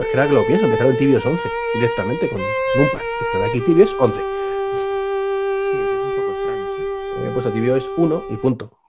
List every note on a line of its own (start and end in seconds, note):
0.01 1.17 A4
1.17 2.36 A#4
2.37 2.96 C5
2.97 3.57 A#4
3.57 8.47 G4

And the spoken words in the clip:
Es que era que lo pienso, empezaron tvOS 11 directamente con un par. Dijeron aquí tvOS 11. Sí, eso es un poco extraño, sí. He puesto tvOS 1 y punto.